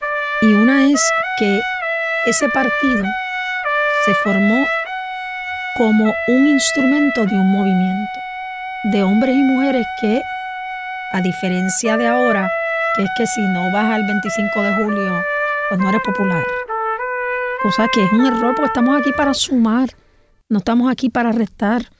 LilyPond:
\new Staff \with { instrumentName = "trumpet" } { \time 4/4 \tempo 4 = 99 d''4. e''8 fis''4 e''4 | d''4 fis''4 d''4 e''4 | fis''2 e''2 | fis''1~ |
fis''2.~ fis''8 d''8~ | d''8 e''4 fis''2 e''8~ | e''8 d''4. c''8 b'4 a'8 | b'4 c''4 a'4 d''4 | }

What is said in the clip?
Y una es que ese partido se formó como un instrumento de un movimiento de hombres y mujeres que, a diferencia de ahora, que es que si no vas al 25 de julio, pues no eres popular. Cosa que es un error porque estamos aquí para sumar, no estamos aquí para restar.